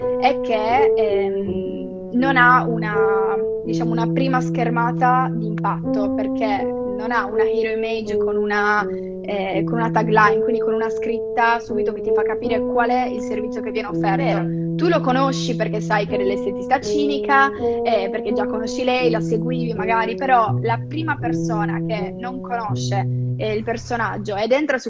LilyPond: \new Staff \with { instrumentName = "tuba" } { \time 4/4 \tempo 4 = 82 b4 a8 g8 fis4 e4 | a4 e2. | c'4 b4 a4 gis4 | fis4 e4 a2 |
gis8 a8 b2 e4~ | e2 b4 gis4 | ais4 b4 e4 fis4 | b,4 e4 fis4 b,4 | }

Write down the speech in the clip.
è che ehm, non ha una, diciamo, una prima schermata di impatto, perché non ha una hero image con una, eh, con una tagline, quindi con una scritta subito che ti fa capire qual è il servizio che viene offerto. Vero. Tu lo conosci perché sai che è dell'estetista cinica, eh, perché già conosci lei, la seguivi magari, però la prima persona che non conosce eh, il personaggio ed entra su